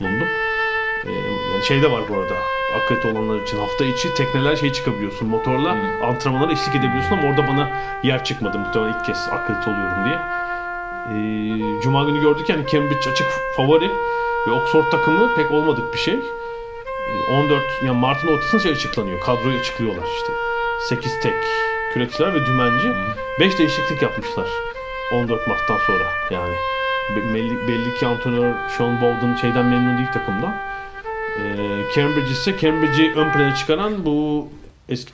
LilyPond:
\new Staff \with { instrumentName = "oboe" } { \time 4/4 \tempo 4 = 57 a'4 b'4 c''4 b'4~ | b'4 a'4 g'2 | f'2. ais'4 | c''4 ais'2. |
c''4 d''4 c''4 ais'4 | a'4 d''4 c''4 ais'8 c''8 | d''4 c''4 b'4 g'4~ | g'4. a'8 b'4 a'8 g'8 | }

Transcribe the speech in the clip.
bulundum. E, yani şey de var bu arada. Akredite olanlar için hafta içi tekneler şey çıkabiliyorsun. Motorla antrenmanlara eşlik edebiliyorsun ama orada bana yer çıkmadı. Muhtemelen ilk kez akredite oluyorum diye. E, Cuma günü gördük yani Cambridge açık favori ve Oxford takımı pek olmadık bir şey. E, 14 yani Mart'ın ortasında şey açıklanıyor. Kadroyu açıklıyorlar işte. 8 tek kürekçiler ve dümenci. 5 değişiklik yapmışlar. 14 Mart'tan sonra yani. Be- Belli, belli ki antrenör Sean Bowden şeyden memnun değil takımdan. Ee, Cambridge ise Cambridge'i ön plana çıkaran bu eski